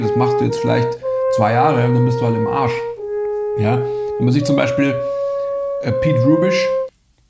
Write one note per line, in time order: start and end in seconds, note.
0.00 0.47 G#4
0.47 0.97 A#4
1.01 1.49 C5
1.49 2.97 A#4
2.97 4.35 G#4
4.38 5.88 C#5
5.88 6.88 C5